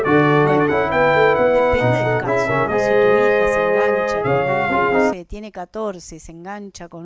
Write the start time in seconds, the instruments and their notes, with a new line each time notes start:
0.00 tuba D3, trombone F#4, horn A4, trumpet D5
0.47 tuba D4, trumpet F#5
0.59 trumpet D5
0.68 tuba C#4, trombone E4, trumpet F#5
0.89 tuba B3, horn B4, trumpet G5
1.14 tuba A3
1.35 tuba B3, trumpet F#5
1.78 tuba B2, trombone D#4
2.02 horn A4
2.24 tuba C#4, trombone E4, horn G#4, trumpet E5
2.48 tuba C#3, trombone C#4, horn A#4
2.67 tuba G#3, trombone G#4, horn C5, trumpet D#5
4.23 tuba C#3, horn C#5, trumpet F5
4.47 trombone F#4
4.68 tuba C#4, trombone F4, horn G#4
4.90 tuba C4, trombone D#4